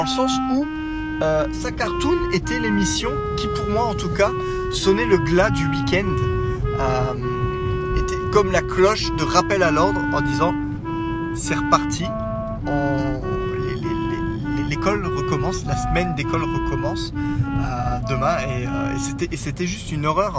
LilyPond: \new Staff \with { instrumentName = "clarinet" } { \time 4/4 \tempo 4 = 100 c'4 dis'2 f'4 | dis'4 gis'2 fis'4 | e'4 cis'4 fis'4 gis'4 | fis'2. e'4 |
d'2 e'4 d'4 | a4 d'4 fis'4 e'4 | d'8 e'8 fis'4 b4 e'4~ | e'8 d'8 cis'8 b8 a4 cis'4 | }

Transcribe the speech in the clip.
le sens où euh, cartoon était l'émission qui pour moi en tout cas sonnait le glas du week-end. Euh, était comme la cloche de rappel à l'ordre en disant c'est reparti, l'école recommence, la semaine d'école recommence demain. Euh, et, c'était juste une horreur